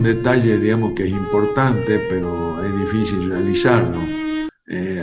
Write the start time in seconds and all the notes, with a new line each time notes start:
0.00 F4
1.11 G#4
1.71 A#4
2.23 G#4
3.33 F4
3.94 D#4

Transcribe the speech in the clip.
detalle, digamos, que es importante, pero es difícil realizarlo. Eh,